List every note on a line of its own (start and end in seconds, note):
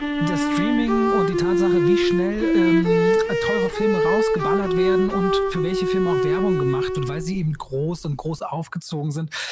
0.00 0.87 D4
0.87 1.31 G4
1.31 2.33 F4
2.40 2.84 E4
2.84 3.26 A4
3.26 3.72 A#4
3.72 4.39 A4
4.39 4.62 G4
4.64 5.09 F#4
5.10 5.52 G4
5.52 7.34 F#4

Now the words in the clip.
Das Streaming und die Tatsache, wie schnell ähm, teure Filme rausgeballert werden und für welche Filme auch Werbung gemacht wird, weil sie eben groß und groß aufgezogen sind,